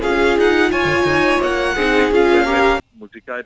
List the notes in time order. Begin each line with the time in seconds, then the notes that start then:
0.00 C#4 F4 G#4 F5
0.38 D#4 F#5
0.71 F4 C#5 G#5
1.03 D#4
1.41 A#3 F#5
1.75 C4 D#4 G#4
2.11 C#4 F4 F5
2.44 G4 A#4